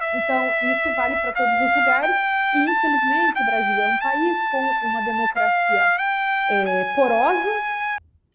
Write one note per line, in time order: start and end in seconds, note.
0.00 1.33 E5
1.35 2.01 F5
2.02 2.66 G5
2.66 3.33 A5
3.35 4.00 G5
4.00 5.34 A5
5.35 5.98 F5
5.98 6.65 G5
6.65 7.98 G#5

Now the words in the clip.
Então, isso vale para todos os lugares e, infelizmente, o Brasil é um país com uma democracia é, porosa,